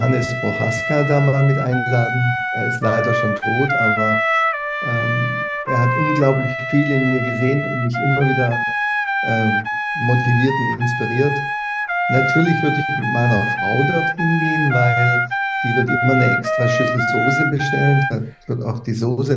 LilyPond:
\new Staff \with { instrumentName = "trumpet" } { \time 4/4 \tempo 4 = 106 e''2. fis''4~ | fis''4 d''4 g''8 f''8 e''4 | d''2 c''4 e''4~ | e''2 f''8 g''8 gis''4 |
g''4 gis''4. ais''8 gis''4~ | gis''4 f''4 g''4 gis''4 | g''4 gis''4 f''4 g''4 | f''4 dis''4 f''4 g''4 | }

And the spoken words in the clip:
Hannes Prochaska, da mal mit einladen. Er ist leider schon tot, aber ähm, er hat unglaublich viel in mir gesehen und mich immer wieder ähm, motiviert und inspiriert. Natürlich würde ich mit meiner Frau dorthin gehen, weil die wird immer eine extra Schüssel Soße bestellen. Da wird auch die Soße